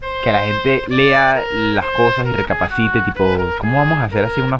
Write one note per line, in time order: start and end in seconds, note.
0.01 0.89 C5
0.89 1.34 D5
1.35 1.80 A#4
1.81 2.24 C5
2.24 2.47 A#4
2.49 2.69 G#4
2.69 3.15 F#4
3.15 3.38 B4
3.38 3.60 A#4
3.62 4.07 G#4
4.11 4.52 A#4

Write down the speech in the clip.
que la gente lea las cosas y recapacite, tipo, ¿cómo vamos a hacer así una